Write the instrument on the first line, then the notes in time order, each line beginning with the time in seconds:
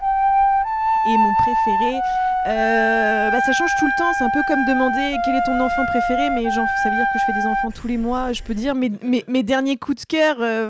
flute
0.00 G5
0.63 A5
1.90 F#5
2.54 G5
5.11 F5
6.43 G5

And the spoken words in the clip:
Quoi. Et mon préféré, bah, ça change tout le temps. C'est un peu comme demander quel est ton enfant préféré, mais genre, ça veut dire que je fais des enfants tous les mois. Je peux dire mes, mes, mes derniers coups de cœur.